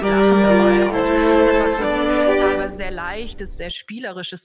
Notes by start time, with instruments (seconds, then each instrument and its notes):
0.00 cello G3, viola G4, violin A#4 D5
0.48 viola F4
0.88 cello A3, viola E4, violin A4 C5
1.77 cello B3, viola D4, violin D5
2.25 violin G4